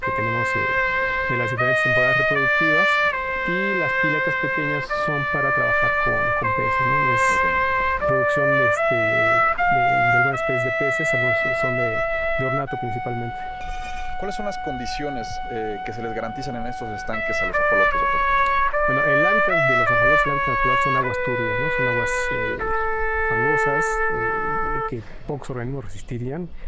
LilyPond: \new Staff \with { instrumentName = "trumpet" } { \time 4/4 \tempo 4 = 77 c''2 dis''4 d''4 | c''2~ c''16 d''4.~ d''16~ | d''16 c''2 d''4 e''8.~ | e''16 f''4 e''2~ e''8.~ |
e''16 fis''2.~ fis''8.~ | fis''2 e''8 d''8 cis''4 | d''4 e''8 d''8 cis''4 b'4~ | b'4 a'2. | }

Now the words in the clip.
que tenemos eh, de las diferentes temporadas reproductivas y las piletas pequeñas son para trabajar con, peces, ¿no? Es producción de, este, de, algunas especies de peces, algunos son de, ornato principalmente. ¿Cuáles son las condiciones eh, que se les garantizan en estos estanques a los ajolotes, doctor? Bueno, el hábitat de los ajolotes, el hábitat natural, son aguas turbias, ¿no? Son aguas eh, fangosas eh, que pocos organismos resistirían.